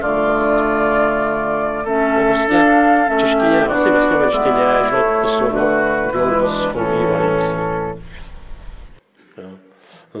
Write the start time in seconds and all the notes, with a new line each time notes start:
0.00 D3 A3 F4 D5
1.84 A3 C#4 A4 E5
2.46 D4 F5
3.05 A3 C#4 E5
3.38 G4
3.67 B3 D4 F#4 D5
4.31 G#3 B3 E4
4.90 A3 C#5
5.48 D3 F#4 B4
6.12 E3 G#3 E4
6.42 D4
6.74 A2 E3 C#4 A4